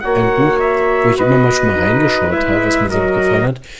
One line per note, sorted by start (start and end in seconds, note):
0.00 1.16 A#3
0.00 2.31 F#4
0.00 1.17 C#5
0.00 0.58 F#5
0.59 1.17 E5
1.16 1.74 B3
1.16 2.89 B4
1.16 2.31 D#5
1.74 2.31 D#4
2.31 2.91 G#3
2.31 2.88 E4
2.31 2.89 E5
2.88 3.47 F#3
2.88 3.46 F#4
2.88 3.47 A#4
2.88 3.47 D#5